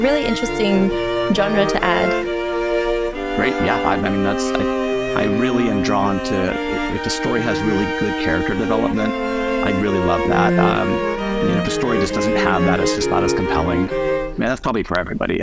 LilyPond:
<<
  \new Staff \with { instrumentName = "violin" } { \time 4/4 \tempo 4 = 134 f''2 d''4 dis''4 | f''4 d''2 f''4~ | f''4 dis''2.~ | dis''2~ dis''8 f''4 g''8~ |
g''1 | f''2 cis''4 c''4 | cis''4 dis''4. cis''8 c''4 | cis''8 c''8 ais'2 c''4 | }
  \new Staff \with { instrumentName = "violin" } { \time 4/4 ais'1 | c''4 ais'2 g'4~ | g'1~ | g'2~ g'8 ais'4.~ |
ais'1 | c''2 ais'4. a'8 | ais'2 gis'8 g'8 gis'4~ | gis'2 g'8 f'8 g'4 | }
  \new Staff \with { instrumentName = "viola" } { \time 4/4 d'8 dis'8 f'2 g'4 | f'2. d'4~ | d'4 c'2.~ | c'2~ c'8 d'4 dis'8~ |
dis'2. cis'4 | c'2 f'2~ | f'4 ais4 dis'2 | cis'8 dis'8 f'4 cis'4 dis'4 | }
  \new Staff \with { instrumentName = "cello" } { \time 4/4 ais4 d8 c8 ais,4 dis4 | a4 ais2 b4~ | b4 c'2 c4~ | c4. c'4 ais4 dis'8~ |
dis'8 dis4 dis'4. ais4 | a2 ais4 f4 | ais8 gis8 g8 f8 dis4 gis8 g8 | f8 dis8 cis4 ais,4 dis4 | }
>>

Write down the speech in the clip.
really interesting genre to add. Great, yeah. I, I mean, that's I, I really am drawn to if a story has really good character development. I really love that. Um, you know, if a story just doesn't have that, it's just not as compelling. I mean, that's probably for everybody.